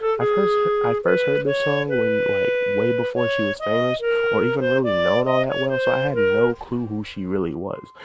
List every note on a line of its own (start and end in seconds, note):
0.00 0.17 A4
0.17 1.02 G#4
1.03 1.45 B4
1.45 1.87 C#5
1.88 3.14 B4
3.14 3.57 C#5
3.59 3.99 D#5
3.99 4.59 A#4
4.59 4.80 C5
4.83 5.24 D5
5.24 5.45 D#5
5.48 5.68 C#5
5.68 6.11 C5
6.12 6.55 A#4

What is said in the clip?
I first I first heard this song when like way before she was famous or even really known all that well, so I had no clue who she really was.